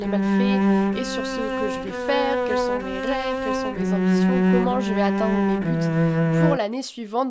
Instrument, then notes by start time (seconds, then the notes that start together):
cello
0.04 G3
0.93 C4
1.89 B3
2.80 C4
3.76 F#3
4.67 G3
5.63 E3